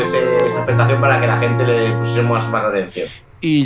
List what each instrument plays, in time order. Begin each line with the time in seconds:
0.00 tuba F3, trombone C4, horn A4, trumpet C5
0.32 trombone C#4
0.52 trombone D#4
0.66 tuba A#2, trombone C#4, horn F4, trumpet A#4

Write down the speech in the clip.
ese, esa expectación para que la gente le pusiésemos más, más atención. Y